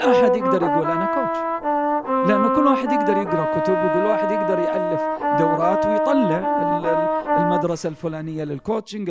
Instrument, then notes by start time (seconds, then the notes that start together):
trombone
0.00 B3
0.39 C4
0.64 D4
0.83 E4
1.62 D4
2.06 C4
2.84 D4
3.26 D#4
5.21 D4
5.60 D#4
6.41 D4
6.84 D#4
7.25 D4